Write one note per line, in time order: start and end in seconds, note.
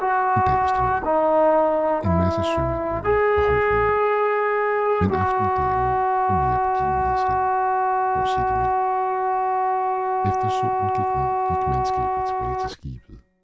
0.00 1.02 F#4
1.04 2.03 D#4
2.03 3.04 E4
3.04 5.07 G#4
5.08 12.71 F#4